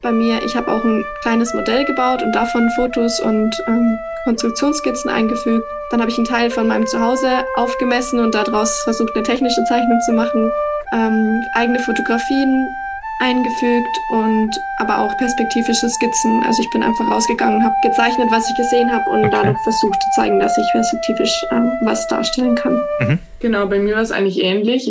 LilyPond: \new Staff \with { instrumentName = "flute" } { \time 4/4 \tempo 4 = 83 d''2 e''4 f''4 | e''2 d''2~ | d''4 c''2 d''4~ | d''4 f''4 d''4 g''4~ |
g''2 a''2 | g''2 a''4 ais''4 | g''4 a''8 g''4. a''8 g''8 | f''4 e''2 d''4 | }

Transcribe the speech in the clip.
Bei mir, ich habe auch ein kleines Modell gebaut und davon Fotos und ähm, Konstruktionsskizzen eingefügt. Dann habe ich einen Teil von meinem Zuhause aufgemessen und daraus versucht, eine technische Zeichnung zu machen ähm, eigene Fotografien eingefügt und aber auch perspektivische Skizzen. Also ich bin einfach rausgegangen und habe gezeichnet, was ich gesehen habe und okay. dadurch versucht zu zeigen, dass ich perspektivisch ähm, was darstellen kann. Mhm. Genau, bei mir war es eigentlich ähnlich.